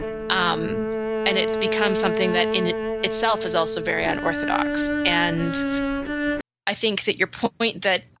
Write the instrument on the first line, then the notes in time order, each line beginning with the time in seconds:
cello
0.00 A3
4.06 D4
5.37 C#4
6.06 D4